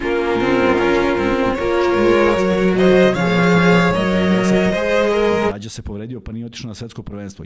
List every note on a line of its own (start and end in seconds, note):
0.00 0.40 A#3
0.00 1.58 C#4
0.00 1.57 F4
0.00 1.53 A#4
0.40 0.78 C4
0.78 1.17 C#4
1.17 1.57 C4
1.53 2.34 F4
1.53 2.76 A#4
1.53 2.71 C#5
1.59 1.97 A#3
1.97 2.36 G#3
2.34 3.14 F#3
2.34 3.13 F#4
2.77 3.13 C5
2.77 3.14 D#5
3.13 3.93 F3
3.13 3.94 G#4
3.13 4.71 C#5
3.13 3.93 F5
3.94 4.73 F#3
3.94 4.73 A#4
3.94 5.51 D#5
4.71 5.51 G#3
4.71 5.51 G#4
4.71 5.10 C5
5.12 5.51 A#4